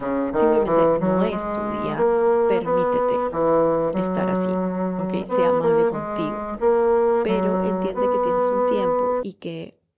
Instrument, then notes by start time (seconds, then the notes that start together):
bassoon
0.00 C#3
0.32 D#3
0.65 E3
1.00 F#3
1.30 G#3
1.96 A#3
2.64 B3
3.31 E3
3.93 F#3
5.28 B3
5.61 A#3
5.91 G#3
6.60 A#3
7.27 F#3
7.93 B3